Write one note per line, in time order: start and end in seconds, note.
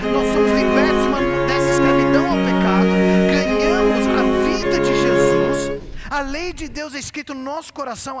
0.00 1.15 G#3
0.00 1.16 C4
0.00 0.60 G#4
0.00 1.15 D#5
0.60 1.15 F#4
1.15 2.28 C#3
1.15 3.45 C#4
1.15 2.29 F4
1.15 2.31 C#5
2.28 3.44 F#3
2.28 3.45 A#4
2.28 4.62 D#5
3.45 4.61 G#3
3.45 4.60 C4
3.45 4.05 G#4
4.06 4.60 F#4
4.60 5.76 C#3
4.60 5.76 G#3
4.60 5.75 F4
4.60 5.78 C#5